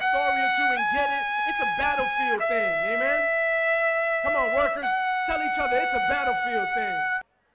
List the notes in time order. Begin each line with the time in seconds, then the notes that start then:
0.00 F#5
0.76 G#5
2.39 E5
4.81 F#5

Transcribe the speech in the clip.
story or two and get it. It's a battlefield thing. Amen? Come on, workers, tell each other it's a battlefield thing.